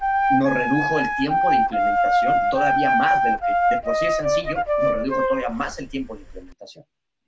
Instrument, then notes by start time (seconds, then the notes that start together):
flute
0.00 G5
0.43 G#5
1.28 G5
1.71 F5
2.54 G5
3.40 F5
3.83 D#5
4.22 D5
4.44 D#5
4.54 F5
4.66 D5
5.09 C5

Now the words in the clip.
nos redujo el tiempo de implementación todavía más de lo que de por sí es sencillo, nos redujo todavía más el tiempo de implementación.